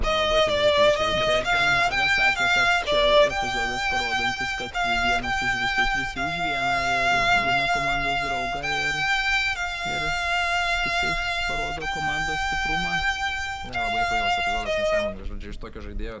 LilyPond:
\new Staff \with { instrumentName = "violin" } { \time 4/4 \tempo 4 = 127 dis''4 d''4 dis''4 f''4 | g''4 f''4 d''4 g''4~ | g''2 f''4 g''4~ | g''4 f''2.~ |
f''2~ f''16 g''4.~ g''16~ | g''16 f''2.~ f''8.~ | f''4 g''2.~ | g''4 f''2 dis''4 | }